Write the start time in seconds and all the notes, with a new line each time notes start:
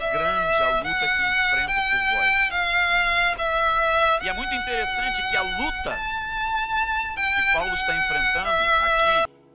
0.00 E5
0.83 F#5
1.67 G5
2.50 F5
3.38 E5
4.20 F#5
5.89 A5
7.16 G5
7.60 F#5
8.44 E5